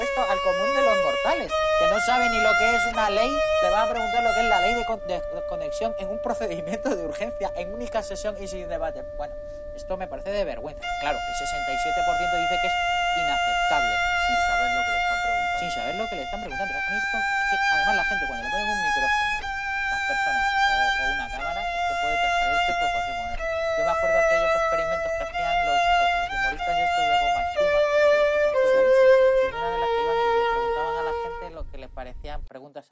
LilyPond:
\new Staff \with { instrumentName = "violin" } { \time 4/4 \tempo 4 = 61 cis''4. dis''8 f''4 dis''4 | f''4 d''2.~ | d''2. f''4~ | f''1~ |
f''8. g''2 gis''4 g''16~ | g''4.~ g''16 f''2 e''16~ | e''4.~ e''16 f''4 g''16 f''4 | d''4 c''4 ais'2 | }